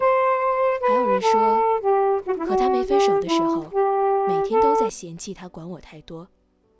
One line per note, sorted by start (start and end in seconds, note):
0.00 0.80 C5
0.80 1.20 B4
1.20 1.80 A4
1.80 2.21 G4
2.26 2.36 F#4
2.37 2.45 E4
2.45 2.86 F#4
2.86 3.23 G4
3.23 3.64 E4
3.71 4.49 G4
4.49 4.89 A4